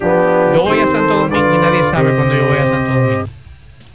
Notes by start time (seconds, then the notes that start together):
0.00 F3 B3 D4 G4
0.65 D#3 C4 G4 C5
0.95 A4
1.29 D3 F4 B4 D5
1.94 C3 G4 C5 D#5
2.61 C4